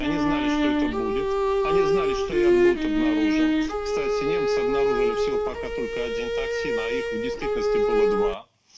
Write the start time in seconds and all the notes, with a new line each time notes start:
0.00 D4
0.92 G4
2.31 F4
2.76 D#4
3.68 G#4
5.54 A#4
7.41 G#4